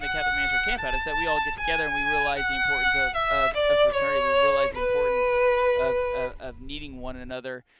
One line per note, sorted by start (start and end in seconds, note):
0.00 0.78 F#5
0.78 1.56 A5
1.57 2.35 G#5
2.35 3.13 F#5
3.13 3.53 E5
3.54 3.92 D5
3.92 4.71 C#5
4.74 6.32 B4